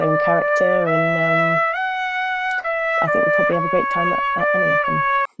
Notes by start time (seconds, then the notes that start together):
0.00 D5
0.85 E5
1.73 F#5
2.63 E5
3.07 D5
3.51 C#5
4.39 D5
4.83 C#5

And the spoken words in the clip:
own character, and um, I think you'll probably have a great time at, at any of them.